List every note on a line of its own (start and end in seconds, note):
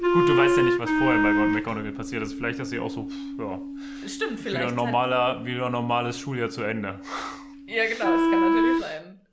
0.00 0.80 F4
0.83 1.61 D#4
1.61 8.01 C#4
8.01 8.81 E4